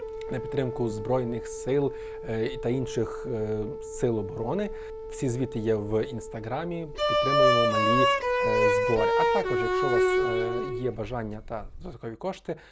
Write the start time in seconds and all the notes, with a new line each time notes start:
0.00 A4
6.98 D5
7.71 C#5
8.21 B4
8.95 A#4
9.44 F#4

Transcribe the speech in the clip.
на підтримку Збройних сил е, та інших е, сил оборони. Всі звіти є в інстаграмі. Підтримуємо малі е, збори. А також, якщо у вас є бажання та додаткові кошти,